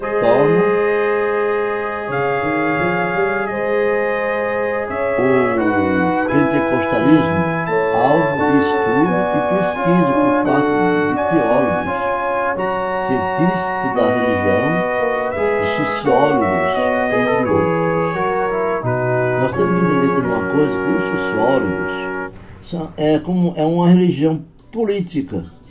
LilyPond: <<
  \new Staff \with { instrumentName = "trumpet" } { \time 4/4 \tempo 4 = 86 dis''2. f''4~ | f''4 dis''2 e''4 | fis''4 gis''2 a''4~ | a''4 gis''2 fis''4 |
gis''2 ais''2 | dis''2 e''4 fis''8 e''8 | dis''4 cis''2 b'4 | cis''4 ais'2. | }
  \new Staff \with { instrumentName = "horn" } { \time 4/4 c''2. cis''4~ | cis''4 c''2 cis''4 | b'2. cis''4 | a'4 d''4 cis''4 a'4 |
d''4 cis''2. | b'2. cis''4~ | cis''8 b'4. ais'4 fis'4 | gis'4 fis'2. | }
  \new Staff \with { instrumentName = "trombone" } { \time 4/4 gis'1~ | gis'1 | fis'4 e'2. | fis'2 f'4 fis'4~ |
fis'4 f'4 fis'2~ | fis'2 gis'4 fis'4~ | fis'8 gis'16 a'16 gis'4 fis'8 e'8 dis'4 | cis'1 | }
  \new Staff \with { instrumentName = "tuba" } { \time 4/4 gis2. cis8 dis8 | f8 g8 gis2 cis'4 | dis'4 e'4 e4 a4 | d'8 cis'8 b4 cis'8 d'4. |
cis'8 b8 cis'4 fis2 | b4. ais8 gis4 ais4 | b4 e4 fis4 b,4 | f4 fis2. | }
>>